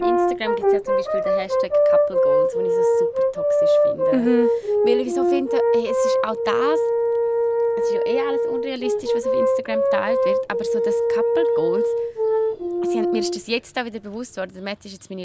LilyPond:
\new Staff \with { instrumentName = "horn" } { \time 4/4 \tempo 4 = 143 f'4 ais'8 g'8 c''8 dis''8 d''8 c''8 | d''4 c''4 ais'4. c''8 | d''4. c''8 ais'4 gis'4 | f'4 ais'4 c''4 ais'4~ |
ais'1~ | ais'4 gis'8 ais'8 c''4 cis''4 | c''4 ais'2.~ | ais'4 a'4 f'2 | }